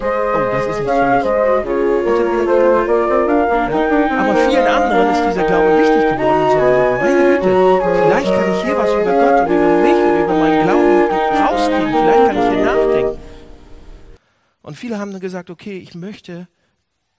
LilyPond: <<
  \new Staff \with { instrumentName = "flute" } { \time 4/4 \tempo 4 = 146 dis''2 f''4 dis''4 | cis''2 c''4 d''4 | f''4 g''2 f''4~ | f''4 g''2 ais''4 |
gis''2 ais''4 gis''4 | dis''2 f''4 gis''4~ | gis''4 g''4 gis''4 g''4 | f''8 g''16 gis''16 g''4 f''8 dis''4. | }
  \new Staff \with { instrumentName = "horn" } { \time 4/4 c''2 cis''4 c''4 | gis'4 ais'4 c''4 ais'4~ | ais'2 c''2 | ais'2. dis''4~ |
dis''4 cis''2.~ | cis''4 c''4 cis''4 ais'4~ | ais'1 | c''4 ais'4 gis'8 g'4. | }
  \new Staff \with { instrumentName = "viola" } { \time 4/4 gis'2.~ gis'8 fis'8 | f'1~ | f'8 d'8 dis'2. | d'4 dis'2 fis'4~ |
fis'4 f'4 fis'4 gis'4 | ais'4 gis'2 f'4~ | f'4 dis'4 f'4 dis'8 d'8 | dis'4. c'8 d'4 ais4 | }
  \new Staff \with { instrumentName = "bassoon" } { \time 4/4 gis2 cis'4 gis4 | cis4 ais4 a4 ais8 c'8 | d'8 ais8 dis'8 d'8 c'8 ais8 gis4 | ais4 dis2 dis'4 |
b4 cis'4 fis4 f4 | fis4 gis4 cis'4 d'4~ | d'4 dis'4 d'4 dis'4 | gis4 ais4 ais,4 dis4 | }
>>